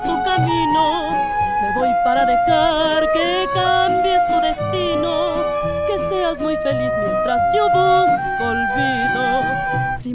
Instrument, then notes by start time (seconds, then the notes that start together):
flute
0.00 F#5
0.46 A#5
0.90 G#5
1.80 F5
2.75 D#5
3.19 C#5
3.64 F5
4.56 D5
6.38 D#5
7.28 F5
8.16 G5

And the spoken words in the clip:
tu camino. Me voy para dejar que cambies tu destino, que seas muy feliz mientras yo busco olvido. Si